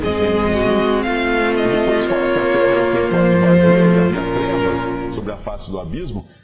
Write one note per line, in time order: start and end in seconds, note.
0.00 1.05 G#3
0.00 2.59 C4
0.00 0.52 G#4
0.00 1.02 D#5
0.53 1.05 F#4
1.02 2.05 A3
1.02 5.19 F4
1.02 1.53 F5
1.56 2.07 D#5
2.05 3.09 A#3
2.05 3.10 C#5
2.59 3.61 A#3
3.10 4.14 F3
3.10 4.12 C5
3.61 4.13 A3
4.12 5.20 A#2
4.12 5.18 C#4
4.12 5.15 A#4